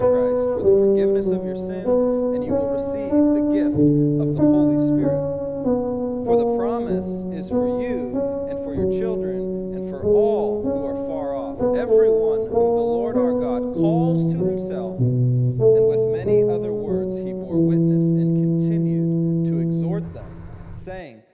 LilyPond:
\new Staff \with { instrumentName = "tuba" } { \time 4/4 \tempo 4 = 96 b4 g4 fis4 b4 | cis'4 d'4 d4 d'4 | cis'4 b4 ais4 fis4 | b4 cis'4 fis2 |
gis4 cis'4. b8 a4 | ais4 b4 e4 fis4 | b,4 a4 gis4 fis4 | e1 | }